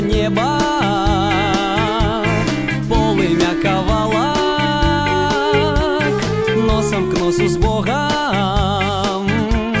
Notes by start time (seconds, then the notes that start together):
0.00 E4
2.37 D#4
2.88 E4
3.84 D#4
4.11 E4
4.32 F#4
4.56 D#4
4.78 E4
5.05 F#4
5.27 G#4
5.76 F#4
6.00 G#4
6.25 A4
6.70 G#4
6.94 F#4
7.21 F4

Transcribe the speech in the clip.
небо Полымя ковалак Носом к носу с Богом